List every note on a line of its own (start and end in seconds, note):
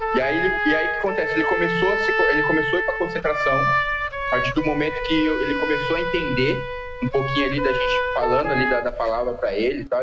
0.00 0.20 A4
0.20 1.06 G#4
1.06 3.22 A4
3.24 4.10 D5
4.11 4.54 C#5
4.56 7.11 B4
7.11 7.55 C#5
7.57 8.21 B4
8.21 8.42 A4
8.43 8.86 G#4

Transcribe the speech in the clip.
E aí, e aí o que acontece? Ele começou se, ele começou a ir para concentração, a partir do momento que ele começou a entender um pouquinho ali da gente falando ali da, da palavra para ele e tal.